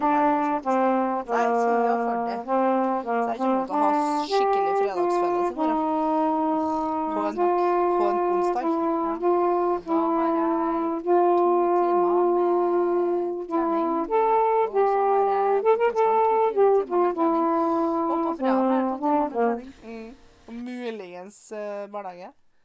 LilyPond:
\new Staff \with { instrumentName = "saxophone" } { \time 4/4 \tempo 4 = 98 d'4 c'4 ais2 | c'4 ais8 c'8 d'4 g'4 | f'4 dis'2. | f'2 e'4 f'4 |
e'2 f'2~ | f'2 e'4 a'4 | g'4. a'16 ais'16 a'4 g'8 f'8 | e'2 c'4 d'8 ais8 | }